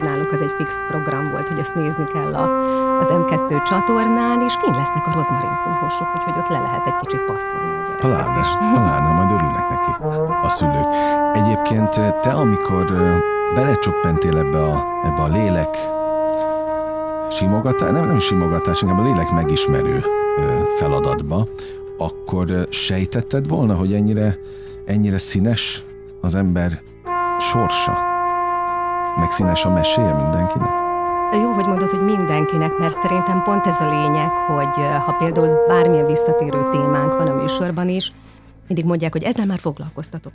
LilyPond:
\new Staff \with { instrumentName = "trombone" } { \time 4/4 \tempo 4 = 51 g'2 c'4 f'4~ | f'2 g'4 f'4~ | f'8 dis16 f'16 d'4 dis'8 g'8 gis'4 | g'8 f'8 dis'2 g'4 |
f'8 g'8 gis'4 g'2~ | g'2. f'4~ | f'4 dis'4 f'4 g'4 | f'2 ais4 c'4 | }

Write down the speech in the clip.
nálunk az egy fix program volt, hogy ezt nézni kell a, az M2 csatornán, és kint lesznek a rozmarin kunyhósok, úgyhogy ott le lehet egy kicsit passzolni a gyereket Haláne, is. haláne, majd örülnek neki a szülők. Egyébként te, amikor belecsoppentél ebbe a, ebbe a lélek simogatás, nem, nem simogatás, inkább a lélek megismerő feladatba, akkor sejtetted volna, hogy ennyire, ennyire színes az ember sorsa? Meg színes a meséje mindenkinek? Jó, hogy mondod, hogy mindenkinek, mert szerintem pont ez a lényeg, hogy ha például bármilyen visszatérő témánk van a műsorban is, mindig mondják, hogy ezzel már foglalkoztatok.